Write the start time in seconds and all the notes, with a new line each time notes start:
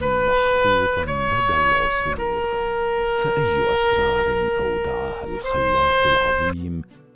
0.00 B4
1.06 C#5
2.17 A#4
5.43 C5